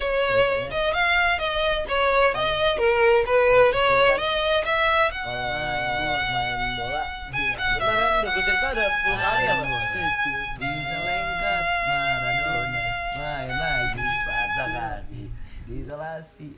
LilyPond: \new Staff \with { instrumentName = "violin" } { \time 4/4 \tempo 4 = 129 cis''4. dis''8 f''4 dis''4 | cis''4 dis''4 ais'4 b'4 | cis''4 dis''4 e''4 fis''4~ | fis''2.~ fis''8. gis''16~ |
gis''16 fis''8 e''4 fis''4 gis''4 a''16~ | a''8. gis''2 f''4~ f''16~ | f''1~ | f''4 fis''4 gis''2 | }